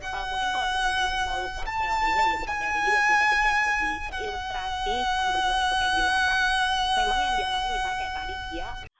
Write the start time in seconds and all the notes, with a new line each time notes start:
0.00 F#5
1.66 A5
2.47 G#5
4.11 F#5